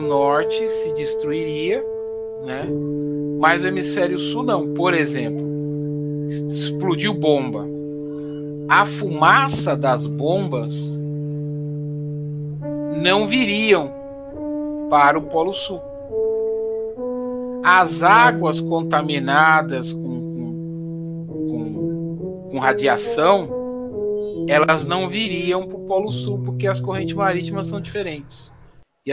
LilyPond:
\new Staff \with { instrumentName = "tuba" } { \time 4/4 \tempo 4 = 69 a2. d4~ | d1~ | d1~ | d2~ d8 d'4 cis'8~ |
cis'8 d'4 cis'4 a4 b8~ | b8 e2.~ e8~ | e8 dis8 e8 fis8 gis8 ais8 b8 gis8 | e8 cis8 fis4 b,4 e4 | }